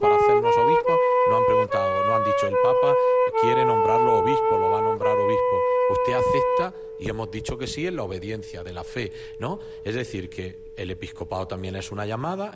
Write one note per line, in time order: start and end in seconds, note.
0.00 0.41 G#4
0.41 0.83 A#4
0.83 1.67 B4
1.67 2.50 C#5
2.50 3.30 B4
3.30 4.97 A4
5.00 6.66 B4
6.66 12.08 A4